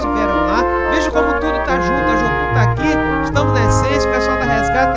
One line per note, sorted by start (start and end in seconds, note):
0.00 0.28 D4
0.00 0.83 F4
0.00 0.56 A#4
0.00 0.56 D5
0.31 0.55 D#4
0.55 1.10 F4
0.55 1.11 A4
0.55 1.12 C5
0.83 1.10 D#4
1.12 1.67 A#3
1.12 1.41 C#4
1.12 1.40 F4
1.12 1.68 C#5
1.40 1.68 D#4
1.40 1.68 G4
1.68 1.95 F3
1.68 2.78 F4
1.68 2.75 G#4
1.68 2.23 C5
1.96 2.23 D#3
2.23 2.50 C#3
2.23 3.32 A#4
2.50 2.77 A#2
2.75 3.32 D#3
2.75 3.05 D#4
2.75 3.30 G4
3.08 3.33 C#4
3.32 3.87 G#2
3.32 4.43 C4
3.32 3.87 D#4
3.32 3.87 G#4
3.87 4.42 G#3
3.87 4.96 G#4
3.87 4.44 D#5
4.43 4.96 C#3
4.43 4.70 C#4
4.43 4.96 F5
4.74 4.96 C4